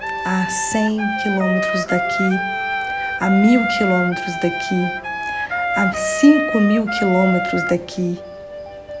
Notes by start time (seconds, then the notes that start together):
0.00 A5
0.97 G5
1.39 D#5
1.88 F5
2.30 G5
3.21 F5
4.11 G5
5.03 G#5
5.50 F5
5.93 D#5
6.86 F5